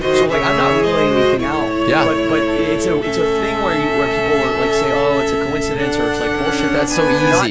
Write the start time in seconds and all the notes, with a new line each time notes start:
0.00 D#3 F#4 C5 D#5
0.27 C#3 G#4 C#5 E5
0.82 G#3 C5 D#5
1.10 F#4
1.36 A3 E4 C#5
2.46 A4
3.01 C#4 E5
5.77 D4 F#5
6.35 C#4
6.87 B3 B4 G#5